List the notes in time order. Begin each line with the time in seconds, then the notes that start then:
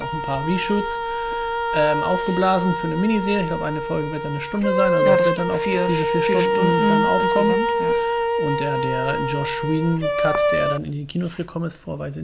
0.00 A#4
4.62 C5
5.37 A#4
10.01 D5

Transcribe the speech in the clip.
auch ein paar Reshoots ähm, aufgeblasen für eine Miniserie. Ich glaube, eine Folge wird dann eine Stunde sein, also Ja, das, wird dann auch vier, diese vier, Stunden, dann aufkommen. Ja. Und der, der Josh Whedon-Cut, der dann in die Kinos gekommen ist, vor, weiß ich